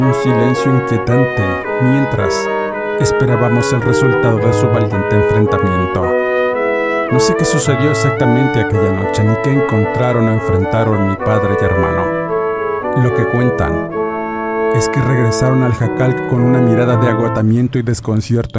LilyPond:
<<
  \new Staff \with { instrumentName = "trumpet" } { \time 4/4 \tempo 4 = 110 cis''2 dis''4 b'4 | cis''4 b'8 ais'8 b'4 ais'4 | gis'4 b'4 cis''4 dis''4 | e''4 cis''8 d''8 e''4 fis''4 |
e''2.~ e''8 fis''8 | e''8 d''2 cis''4 d''8~ | d''4. cis''2~ cis''8~ | cis''4 b'4 gis'4 a'4 | }
  \new Staff \with { instrumentName = "horn" } { \time 4/4 gis'4 fis'2 gis'4 | ais'4 gis'2 g'4 | dis'4 gis'4. fis'4. | e'2 a'2~ |
a'1~ | a'8 b'2 a'8 gis'8 fis'8~ | fis'8 e'2.~ e'8~ | e'4 fis'4 e'2 | }
  \new Staff \with { instrumentName = "trombone" } { \time 4/4 e'8 dis'8 cis'4 b8 cis'8 dis'4 | e'8 dis'4. e'8 cis'8 ais8 b16 cis'16 | b4 dis'4 cis'4 b4~ | b4 a8 b8 cis'4 d'4 |
cis'8 d'8 e'8 cis'8 d'8 e'8 cis'8 d'8 | e'8 fis'4 e'2 d'8 | cis'8 b8 gis8 a2~ a8~ | a4 fis4 b4 c'4 | }
  \new Staff \with { instrumentName = "tuba" } { \time 4/4 cis'8 c'8 ais4 b4 gis4 | g4 gis4 cis4 dis4 | gis,4 gis4 ais4 b4 | gis4 a4 a,4 d'4 |
a8 b8 cis'8 a8 b8 cis'8 a8 d'8 | cis'8 b8 a8 g8 e8 a4 b8 | a8 gis8 e8 a2~ a8~ | a4 dis4 e4 a,4 | }
>>